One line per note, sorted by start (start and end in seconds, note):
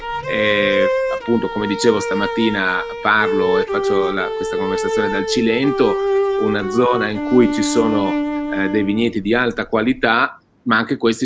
0.00 0.23 A#4
0.23 1.20 C5
1.20 3.17 A#4
3.19 3.68 A4
3.68 4.17 G4
4.17 5.61 A4
5.61 6.59 G4
6.60 7.09 F#4
7.13 9.10 D4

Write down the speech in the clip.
eh, appunto, come dicevo stamattina, parlo e faccio la, questa conversazione dal Cilento, una zona in cui ci sono eh, dei vigneti di alta qualità, ma anche questi